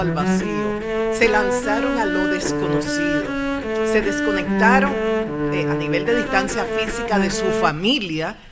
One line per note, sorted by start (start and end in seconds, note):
0.00 0.19 E3
0.19 0.39 F#3
0.42 0.81 G#3
0.81 1.22 A3
1.24 1.63 B3
1.63 2.01 C#4
2.01 2.41 D4
2.47 2.84 D3
2.84 3.25 D4
3.25 3.62 C#4
3.62 4.02 A3
4.04 4.45 D4
4.46 4.86 G3
4.88 5.26 A3
5.26 6.08 D3
6.08 6.26 D4
6.26 6.47 C4
6.51 6.67 A#3
6.67 6.88 A3
6.90 7.10 A#3
7.10 7.30 G3
7.31 7.70 A3